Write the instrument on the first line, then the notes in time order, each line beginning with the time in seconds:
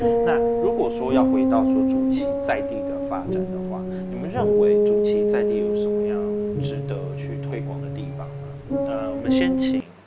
tuba
0.00 A#3
1.10 C4
2.17 C#4
3.27 F#3
4.36 G#3
6.55 C#3
8.70 C#4
9.26 C4